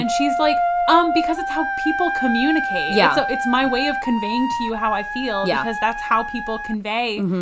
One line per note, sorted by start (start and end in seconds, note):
0.00 1.34 F5
1.34 4.02 G5
4.02 4.70 A#5
4.72 6.74 G#5